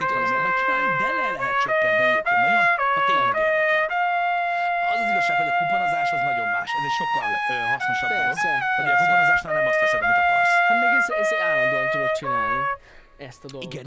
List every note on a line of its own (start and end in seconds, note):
0.00 1.39 C5
1.39 1.66 C#5
1.67 2.23 D#5
2.25 2.78 F5
2.78 3.33 C#5
3.33 3.89 D#5
3.89 6.66 F5
6.66 7.21 A#5
7.21 7.77 G#5
7.79 8.35 F#5
8.35 8.61 G#5
8.61 8.86 F#5
8.86 9.42 F5
9.47 10.01 D#5
10.01 11.10 F5
11.10 12.21 D#5
12.23 12.79 C#5